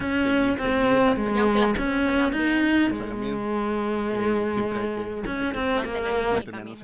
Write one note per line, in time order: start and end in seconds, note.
0.00 0.57 C#4
0.58 1.16 C4
1.16 1.74 G#3
1.78 2.32 C#4
2.32 2.90 D#4
2.90 5.23 G#3
5.26 5.54 C#4
5.54 5.83 C4
5.85 6.42 A#3